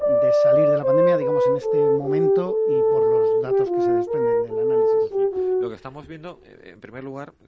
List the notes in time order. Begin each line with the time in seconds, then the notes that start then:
0.00 D5
0.82 C5
1.19 B4
1.61 A4
2.03 G4
2.45 A4
3.47 G4
3.65 F4
4.06 A#4
4.49 A4
5.11 G4
5.31 F#4